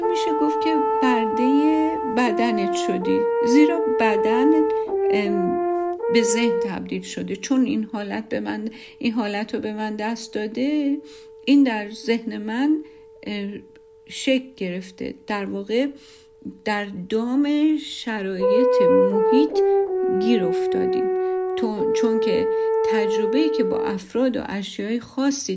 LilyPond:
\new Staff \with { instrumentName = "horn" } { \time 4/4 \tempo 4 = 80 a'2. f'4 | ais'4 a'4. g'8 f'4 | ais'4 a'2.~ | a'1~ |
a'1~ | a'1~ | a'8 b'4 a'8 g'8 fis'4.~ | fis'4 a'2. | }